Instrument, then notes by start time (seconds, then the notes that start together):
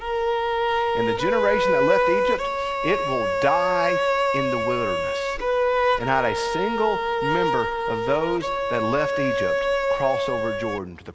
violin
0.00 A#4
1.19 B4
2.38 C#5
5.39 B4
5.99 A#4
8.41 C#5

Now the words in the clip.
And the generation that left Egypt, it will die in the wilderness. And not a single member of those that left Egypt cross over Jordan to the